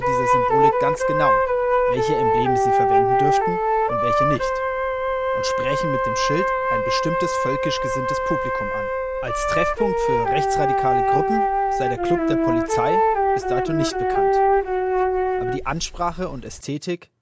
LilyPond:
\new Staff \with { instrumentName = "flute" } { \time 4/4 \tempo 4 = 123 b'4 a'8 b'8 c''4 b'4 | a'4 g'2 a'4 | d''4 c''2.~ | c''1~ |
c''2. d''4 | ais'4 g'2.~ | g'8 f'8 e'4 a'4 g'8 fis'8 | e'8 fis'8 g'4 fis'2 | }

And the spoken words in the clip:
dieser Symbolik ganz genau, welche Embleme sie verwenden dürften und welche nicht. und sprächen mit dem Schild ein bestimmtes völkisch gesinntes Publikum an. Als Treffpunkt für rechtsradikale Gruppen sei der Club der Polizei bis dato nicht bekannt. Aber die Ansprache und Ästhetik